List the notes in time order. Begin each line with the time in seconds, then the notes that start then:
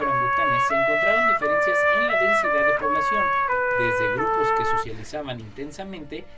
0.00 C#5
0.69 E5
1.41 D5
2.09 E5
2.43 D5
2.81 C#5
3.48 B4
4.17 A4